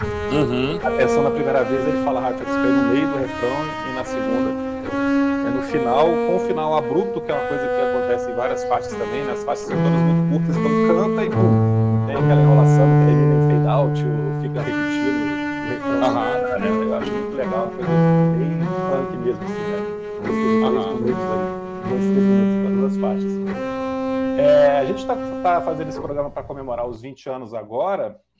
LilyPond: \new Staff \with { instrumentName = "double bass" } { \time 4/4 \tempo 4 = 74 gis4 ais4 c'4 cis'4 | dis'4 c'4 cis'4 ais4~ | ais4 b2 gis4 | e4 a4 a,4 d4~ |
d2 d'4. cis'8 | b8 a8 gis8 fis8 e4 fis4 | gis4 a4 fis4 g4~ | g4 c'2. | }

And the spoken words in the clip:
Uhum. Atenção, na primeira vez ele fala Hard Explain no meio do refrão e na segunda é no final, com o final abrupto, que é uma coisa que acontece em várias faixas também, né? As faixas são todas muito curtas, então canta e pum. Não tem aquela enrolação, não termina em fade out ou fica repetindo o refrão. parar, né? Eu acho muito legal, uma coisa bem punk mesmo, assim, né? Músicas de três Aham. minutos ali, dois, três minutos, todas as faixas. É, a gente está fazendo esse programa para comemorar os 20 anos agora,